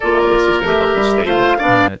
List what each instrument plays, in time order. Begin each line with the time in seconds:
0.00 bassoon A#3, clarinet F4, oboe A#4, flute D5
0.63 bassoon A3, clarinet G4, flute E5
0.94 bassoon G3
1.24 bassoon A3, clarinet F4, oboe C5, flute F5
1.58 bassoon B3, clarinet D4, oboe D5